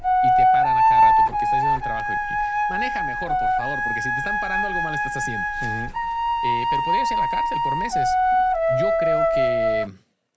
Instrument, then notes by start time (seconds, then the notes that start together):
flute
0.00 F#5
0.62 A5
1.31 G#5
1.60 A5
1.80 G#5
3.27 F#5
3.59 G#5
5.93 A#5
7.89 F#5
8.53 E5